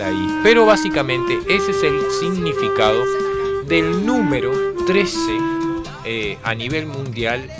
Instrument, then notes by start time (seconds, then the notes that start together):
clarinet
0.00 D#4
1.06 F4
1.44 G4
2.37 G#4
2.54 G4
3.66 G#4
4.01 D4
4.37 G4
4.73 F4
5.11 E4